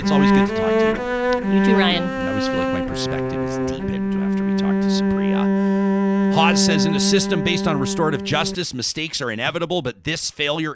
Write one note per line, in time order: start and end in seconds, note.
0.02 0.48 G3
0.48 0.96 A3
0.96 1.42 B3
1.42 1.90 G3
1.93 2.87 C4
2.87 3.78 C3
3.78 8.55 G3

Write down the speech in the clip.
It's always good to talk to you. You too, Ryan. I always feel like my perspective is deepened after we talk to Supriya. Hawes says in a system based on restorative justice, mistakes are inevitable, but this failure